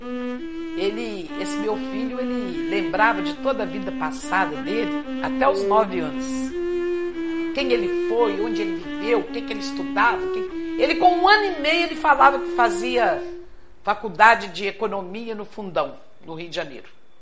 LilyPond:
\new Staff \with { instrumentName = "viola" } { \time 4/4 \tempo 4 = 143 b4 e'2 d'4 | c'4 b4 e'4 d'4 | c'2 d'8. c'16 d'4 | c'4 g4 c'4. f'8~ |
f'4 e'4 f'4. d'8 | e'4 d'4 cis'2 | fis'4 e'2 dis'4~ | dis'4 f'2. | }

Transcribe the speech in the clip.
ele, esse meu filho, ele lembrava de toda a vida passada dele, até os nove anos quem ele foi, onde ele viveu, o que, que ele estudava. Que... Ele, com um ano e meio, ele falava que fazia faculdade de economia no Fundão, no Rio de Janeiro.